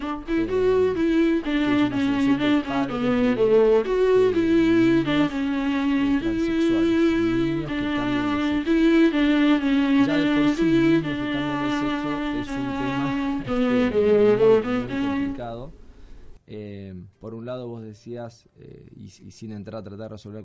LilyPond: \new Staff \with { instrumentName = "viola" } { \time 4/4 \tempo 4 = 125 d'8 e'8 fis'4 e'4 d'4 | cis'4 d'8 cis'8 b4 a4 | fis'4 e'4. d'8 cis'4~ | cis'4 e'2. |
d'2 e'4 d'4 | cis'4 d'4 e'4 d'4~ | d'2 cis'2 | b4 gis4 a8 b8 cis'4 | }